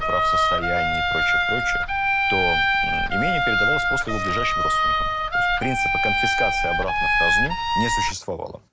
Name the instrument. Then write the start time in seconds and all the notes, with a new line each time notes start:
oboe
0.00 D#5
0.61 F5
1.88 G5
3.10 F5
4.07 D#5
5.31 F5
5.61 G5
6.86 G#5
7.49 A#5